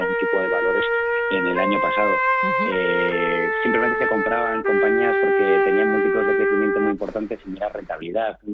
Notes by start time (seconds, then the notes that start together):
0.00 A#4
1.55 C5
2.71 A#4
3.11 A4
4.64 G4